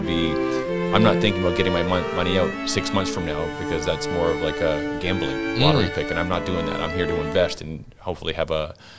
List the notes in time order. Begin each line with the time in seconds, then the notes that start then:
0.00 C3 E4 G4 C5
0.63 F3 F4 A4
1.26 A#3 A#4 D5
1.87 A3 G4 E5
2.24 G3
2.51 A3 C#4 A4
3.15 D3 D4 F#5
4.40 D4
5.02 C#4 E4 G5
5.64 D4 F#5
6.28 G#3 B4 E5
6.87 A3 C#4 A4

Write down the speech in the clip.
be. I'm not thinking about getting my money out six months from now because that's more of like a gambling lottery mm. pick, and I'm not doing that. I'm here to invest and hopefully have a